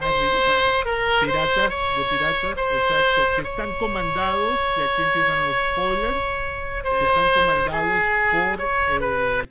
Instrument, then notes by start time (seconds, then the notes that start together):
oboe
0.00 C5
0.85 A#4
1.27 C5
1.69 C#5
2.56 C5
3.43 C#5
6.84 C5
7.71 G#4
8.58 C#5
9.00 B4